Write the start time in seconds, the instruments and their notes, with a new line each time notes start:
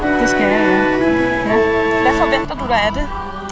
0.00 tuba D4, cello F#4, viola B4, clarinet F#5
0.48 tuba D#4, clarinet A5
0.98 tuba E4, cello E4, clarinet G#5
1.47 tuba A3, viola C#5, clarinet A5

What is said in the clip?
Det skal jeg, ja. ja. Hvad forventer du dig af det?